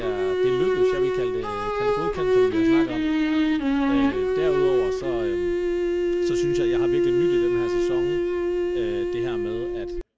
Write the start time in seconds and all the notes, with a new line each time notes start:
0.00 F#4
1.43 G#4
2.15 F#4
2.52 E4
2.89 D#4
3.59 C#4
4.11 F#4
5.03 F4